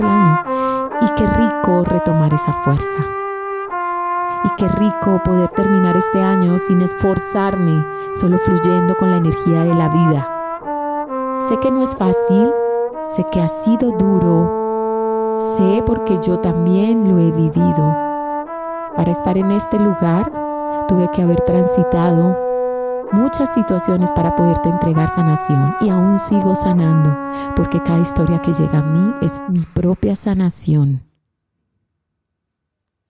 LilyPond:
\new Staff \with { instrumentName = "trombone" } { \time 4/4 \tempo 4 = 65 f'8 c'8 d'4 dis'8 f'8 g'4 | f'4 e'4 a'4 g'4~ | g'4 a'4 g'8 f'8 e'8 d'8 | c'4 ais4 dis'4 a4~ |
a2. d'4 | e'8 d'8 e'4 d'4 b4~ | b4 e'4 d'4 fis'4 | e'8 d'8 cis'2. | }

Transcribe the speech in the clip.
el año. Y qué rico retomar esa fuerza. Y qué rico poder terminar este año sin esforzarme, solo fluyendo con la energía de la vida. Sé que no es fácil, sé que ha sido duro, sé porque yo también lo he vivido. Para estar en este lugar tuve que haber transitado muchas situaciones para poderte entregar sanación y aún sigo sanando porque cada historia que llega a mí es mi propia sanación.